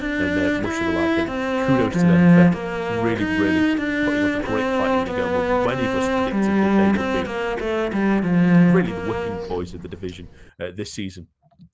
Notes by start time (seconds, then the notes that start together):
0.00 D4
0.64 E4
1.27 C4
1.93 F3
2.53 A#3
3.18 D#4
3.77 D4
4.46 C4
5.06 B3
5.69 C4
6.31 G3
6.96 C4
7.25 A#3
7.60 A3
7.92 G3
8.22 F3
8.86 A#3